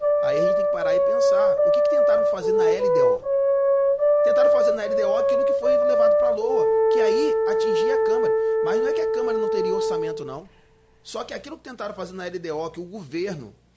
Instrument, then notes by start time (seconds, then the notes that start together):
horn
0.00 D5
0.80 C#5
1.57 D5
2.40 A4
2.78 B4
3.22 C#5
3.98 D5
4.81 C#5
5.61 D5
6.40 A4